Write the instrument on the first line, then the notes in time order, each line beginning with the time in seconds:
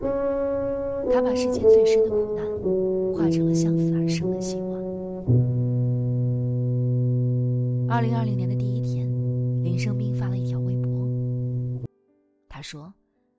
tuba
0.01 C#4
1.05 B3
1.61 A3
2.09 G#3
2.63 F#3
3.15 E3
4.21 F#3
5.27 B2